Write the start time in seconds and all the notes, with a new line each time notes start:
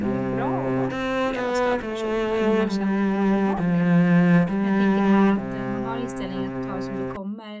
0.02 C3
0.90 C4
1.34 B3
1.82 A3
2.67 G3
3.57 F3
4.48 G3
5.36 C3